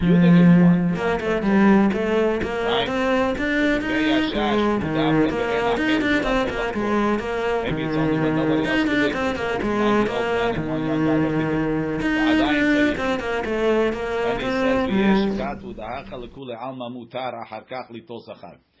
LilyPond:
\new Staff \with { instrumentName = "cello" } { \time 4/4 \tempo 4 = 125 f2 ais8 a8 g4 | a4 ais4 c'4 d'4 | dis'4 gis4 dis4 ais4 | dis'8 d'8 c'8 ais8 gis4 ais4 |
dis2 dis'8 d'8 c'8 ais8 | gis4 ais4 dis2~ | dis4 dis'4 d'4 c'8 ais8 | a4 ais4 c'4 g4 | }